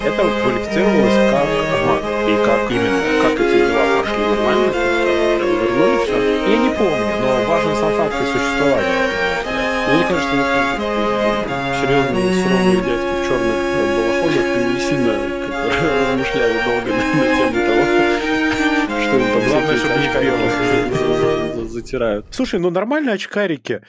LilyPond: <<
  \new Staff \with { instrumentName = "violin" } { \time 4/4 \tempo 4 = 89 dis''1 | fis''4 f''4 dis''4 f''8 dis''8 | cis''4 dis''2. | f''4 g''4 gis''4 f''4 |
dis''4 f''4 ais''4 gis''4~ | gis''2. f''4 | g''4 gis''4 f''4 g''4 | f''8 g''16 gis''16 g''4 f''4 dis''4 | }
  \new Staff \with { instrumentName = "violin" } { \time 4/4 c''4 ais'8 c''8 cis''4 c''4 | ais'4 gis'8 ais'8 c''2~ | c''8 ais'8 gis'8 ais'8 c''2 | cis''2 dis''4 cis''4 |
c''4 cis''2.~ | cis''1~ | cis''4 c''4 ais'2 | c''4 ais'4. gis'8 g'4 | }
  \new Staff \with { instrumentName = "viola" } { \time 4/4 gis'4 ais'4 gis'8 g'8 gis'4 | cis'8 dis'8 f'8 g'8 gis'8 fis'8 f'4~ | f'4 dis'4 gis'2~ | gis'4 ais'4 gis'2~ |
gis'2 fis'4 f'4~ | f'2. gis'4 | ais'4 dis'4 f'4 dis'8 d'8 | dis'2 d'4 ais4 | }
  \new Staff \with { instrumentName = "cello" } { \time 4/4 gis4 g4 dis4 gis4 | ais8 c'8 cis'4 gis4 a4 | ais4 c'4 gis2 | cis'4 c'8 ais8 c'4 cis'4 |
gis4 cis4 fis4 cis'4~ | cis'2.~ cis'8 c'8 | ais4 c'4 d'4 dis'4 | gis4 ais4 ais,4 dis4 | }
>>